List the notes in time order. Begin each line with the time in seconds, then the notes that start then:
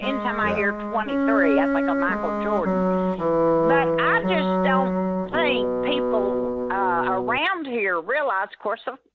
0.01 G#3
1.05 C#4
2.09 G#3
2.64 F#3
3.17 E3
4.22 F#3
5.30 B2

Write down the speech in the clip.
Anytime I hear 23, I think of Michael Jordan. But I just don't think people uh, around here realize, of course,